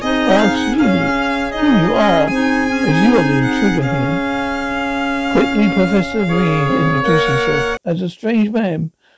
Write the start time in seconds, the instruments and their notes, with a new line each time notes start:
0.00 tuba C4, clarinet D#4, oboe G#4, violin D#5
0.39 violin F5
0.55 violin F#5
0.75 clarinet C#4, tuba C#4, violin F5
1.51 clarinet D#4, violin D#5
1.92 clarinet C#4
2.27 tuba C4, clarinet D#4, violin G#5
2.68 clarinet C#4
2.87 clarinet D#4
3.42 violin F#5
3.81 tuba C#4, clarinet C#4, violin F5
6.27 clarinet G#4, oboe C#5
6.67 tuba C4
7.03 tuba A#3, clarinet A#4, violin F#5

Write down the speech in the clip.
ask you who you are, as you are the intruder here. Quickly, Professor Reed introduced himself as a strange man